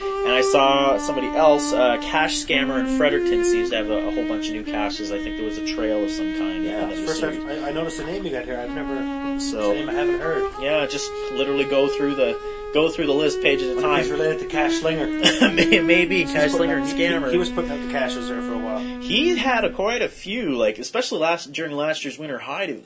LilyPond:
\new Staff \with { instrumentName = "viola" } { \time 4/4 \tempo 4 = 97 g'4 d'2. | c'4 f'4 dis'4. d'8 | dis'1~ | dis'2 cis'4. dis'8 |
f'8 g'8 gis'2.~ | gis'4 fis'2~ fis'8 e'8 | dis'4 e'4 cis'2 | b1 | }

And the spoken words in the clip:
And I saw somebody else, uh, Cash Scammer in Fredericton, seems to have a, a whole bunch of new caches. I think there was a trail of some kind. Yeah, first time I, I noticed the name you got here. I've never. It's So a name I haven't heard. yeah, just literally go through the go through the list page at a if he's related to Cash Slinger. Maybe He's Cash Slinger out- and he- Scammer. He, he was putting out the caches there for a while. He had a, quite a few, like especially last during last year's winter hide.